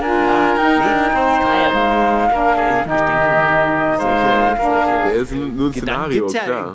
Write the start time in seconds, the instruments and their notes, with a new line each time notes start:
0.00 cello D4, saxophone F4, oboe A#4, flute G#5
0.56 cello D#4, saxophone D#4, flute G5
0.83 cello D4
1.12 cello C4, oboe C5
1.42 cello A#3
1.73 cello G#3, flute F5
2.30 cello A#3, saxophone D4, oboe A#4
2.56 oboe G#4
2.84 cello D#3, saxophone D#4, oboe G4, flute D#5
3.98 cello G#3, oboe C5, flute F5
4.57 cello A#3, saxophone D4, oboe A#4
4.86 oboe G#4